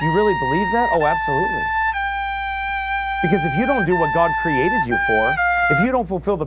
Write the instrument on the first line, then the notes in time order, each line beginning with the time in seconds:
trumpet
0.00 A#5
0.99 A5
1.93 G5
3.89 A5
4.90 G5
5.37 F5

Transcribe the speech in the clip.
You really believe that? Oh, absolutely. Because if you don't do what God created you for, if you don't fulfill the